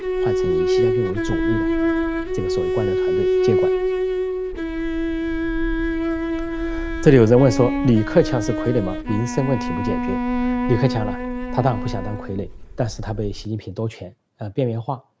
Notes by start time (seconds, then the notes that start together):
0.00 F#4
1.14 E4
2.26 F#4
4.56 E4
7.35 C#4
7.95 D#4
9.04 B3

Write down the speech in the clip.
换成以习家军为主力的这个所谓官僚团队接管。这里有人问说：“李克强是傀儡吗？民生问题不解决。”李克强呢，他当然不想当傀儡，但是他被习近平夺权，呃，边缘化，